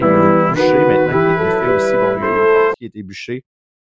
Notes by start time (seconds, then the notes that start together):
0.00 E3 G3 B3 E4
0.53 D#3 B3 F#4 B4
1.10 E3 E4 G4
1.36 F#3 A4
1.64 G3 B4
2.20 A3 A4 C5